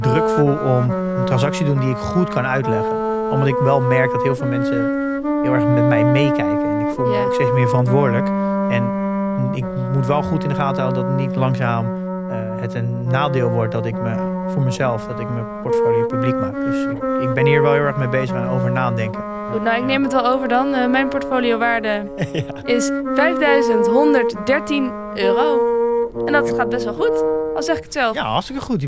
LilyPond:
\new Staff \with { instrumentName = "bassoon" } { \time 4/4 \tempo 4 = 69 a8 gis8 fis4 gis4 a4 | b4 cis'4 d'2 | b4 g2 fis4~ | fis2. f4 |
fis4 gis4 ais8 c'8 cis'8 c'8 | ais8 gis8 fis4 gis4 cis4~ | cis2 cis'8 c'8 ais4 | gis4 ais4 ais,4 dis4 | }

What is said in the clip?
druk voel om een transactie te doen die ik goed kan uitleggen. Omdat ik wel merk dat heel veel mensen heel erg met mij meekijken. En ik voel me ook steeds meer verantwoordelijk. En ik moet wel goed in de gaten houden dat niet langzaam eh, het een nadeel wordt dat ik me voor mezelf, dat ik mijn portfolio publiek maak. Dus ik, ik ben hier wel heel erg mee bezig en over nadenken. Goed, nou ik neem het wel over dan. Eh, mijn portfoliowaarde ja. is 5113 euro. En dat Ja. gaat best wel goed, al zeg ik het zelf. Ja, hartstikke goed. Die